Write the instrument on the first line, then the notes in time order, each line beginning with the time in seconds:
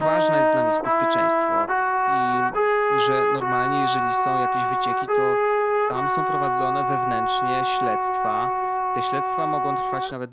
trombone
0.00 D#4
0.83 E4
1.68 F#4
2.54 G#4
3.40 F#4
5.07 G#4
5.93 F#4